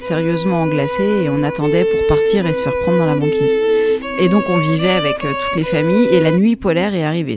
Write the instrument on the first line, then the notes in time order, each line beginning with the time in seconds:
violin
0.00 B4
1.60 A4
2.41 B4
3.20 A4
4.01 C#5
4.77 D5
5.19 C#5
5.62 B4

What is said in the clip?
sérieusement englacé et on attendait pour partir et se faire prendre dans la banquise. Et donc on vivait avec euh, toutes les familles et la nuit polaire est arrivée,